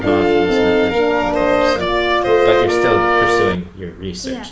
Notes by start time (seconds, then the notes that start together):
0.00 D4 F4 A4 F5
0.47 C4 D#4
0.90 A#3 D4 A#4
1.34 C5 D#5
1.77 F4 D5
2.22 A3 C5 D#5
2.67 A#3 A#4 D5